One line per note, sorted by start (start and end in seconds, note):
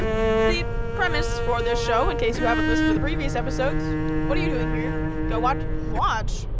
0.00 0.54 A3
0.54 2.34 A#3
2.38 2.95 D#4
2.95 5.95 D#3